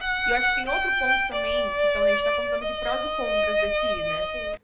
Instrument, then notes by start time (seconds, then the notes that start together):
violin
0.00 F#5
0.66 G5
1.32 D5
2.61 D#5